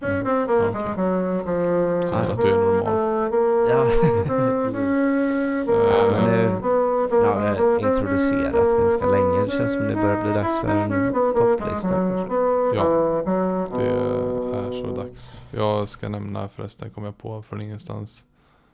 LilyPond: \new Staff \with { instrumentName = "bassoon" } { \time 4/4 \tempo 4 = 127 cis'8 c'8 ais8 gis8 fis4 f4~ | f4 ais4 a4 ais4~ | ais4 c'4 cis'2 | ais4 fis4 b4 ais8 gis8 |
ais8 c'8 cis'4 ais4 b4 | cis'4 dis'4 e'8 dis'8 cis'8 b8 | ais8 gis8 fis4 b4 e4 | fis4 b,2. | }